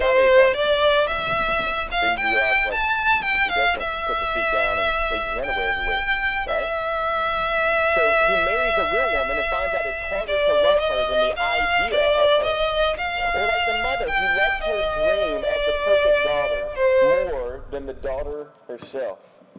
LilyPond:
\new Staff \with { instrumentName = "violin" } { \time 4/4 \tempo 4 = 111 c''4 d''4 e''4. f''8 | g''4 a''4 g''8 f''8 e''4~ | e''2 g''2 | e''1~ |
e''2. d''4 | dis''4 f''4 d''4 dis''4 | f''2 g''4 dis''4~ | dis''8 d''2~ d''8 c''4 | }